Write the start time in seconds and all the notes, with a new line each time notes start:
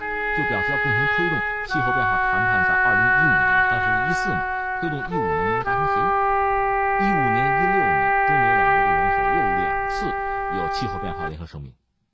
0.00 G#4
1.68 F#4
5.10 A4
5.64 G4